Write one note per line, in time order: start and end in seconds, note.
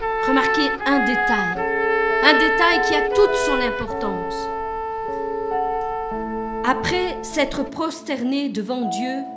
0.00 0.77 A4
0.79 1.56 G#4
1.56 3.10 A4
3.10 3.85 B4
3.85 7.69 A4